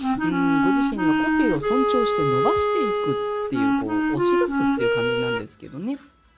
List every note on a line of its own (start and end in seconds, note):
0.00 0.16 C4
0.17 0.30 D#4
0.30 0.94 C#4
0.94 1.58 D#4
1.60 3.51 G#4
3.51 3.83 C#4
3.85 4.15 D#4
4.15 4.47 F4
4.47 4.77 C#4
4.77 5.41 A#4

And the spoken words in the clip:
う、うん、ご自身の個性を尊重して伸ばしていくっていう、こう、押し出すっていう感じなんですけどね。